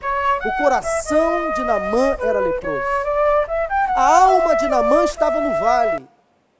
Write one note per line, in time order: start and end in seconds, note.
0.02 0.40 C#5
0.40 0.82 F#5
0.82 1.03 E5
1.04 2.18 D#5
2.18 2.60 B4
2.63 3.04 C#5
3.04 3.46 D5
3.47 3.68 E5
3.69 3.87 G5
3.87 4.28 F#5
4.28 4.69 E5
4.69 5.11 D5
5.16 5.98 E5